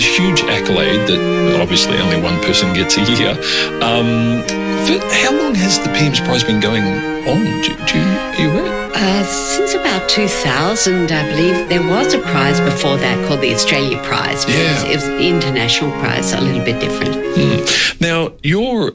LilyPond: <<
  \new Staff \with { instrumentName = "violin" } { \time 4/4 \tempo 4 = 108 ais'4. c''8 d''4 dis''4 | f''2 dis''2~ | dis''2 f''4 g''4~ | g''4 ais''4 gis''4. fis''8 |
f''2. fis''4 | gis''4 fis''4 f''4 dis''4~ | dis''4 f''2.~ | f''4 dis''2 cis''4 | }
  \new Staff \with { instrumentName = "violin" } { \time 4/4 f'4 g'4 gis'4 ais'4 | c''4 ais'8 f'8 g'2 | ais'4 c''4 ais'2~ | ais'2 dis''4 c''4 |
cis''1 | c''4 ais'8 c''8 cis''2 | c''4 cis''2 gis'4 | ais'2 gis'2 | }
  \new Staff \with { instrumentName = "viola" } { \time 4/4 d'4. dis'8 f'4 dis'4~ | dis'4 d'4 ais2 | dis'4 gis'4 d'4 dis'4~ | dis'2. gis'4~ |
gis'2. ais'4 | dis'8 f'8 fis'4 gis'4 ais'4 | gis'2. cis'4~ | cis'2 c'4 f'4 | }
  \new Staff \with { instrumentName = "cello" } { \time 4/4 ais8 a8 g4 f4 g4 | gis4 ais4 dis2 | g4 gis8 ais8 gis8 g8 f8 dis8~ | dis4 dis'4 c'4 gis4 |
cis'2 b4 ais4 | gis4 dis4 f4 fis4 | gis4 cis2 cis'8 c'8 | ais8 gis8 fis4 gis4 cis4 | }
>>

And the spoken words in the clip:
huge accolade that obviously only one person gets a year. Um, for, how long has the PM's Prize been going on? Do, do you, are you aware? Uh, since about 2000, I believe there was a prize before that called the Australia Prize. but It, was, Yeah. it was an international prize, a little bit different. Now, you're,